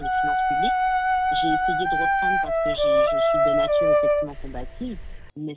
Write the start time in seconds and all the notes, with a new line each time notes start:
0.00 F#5
1.84 G5
2.45 E5
2.77 D5
3.06 E5
3.67 D5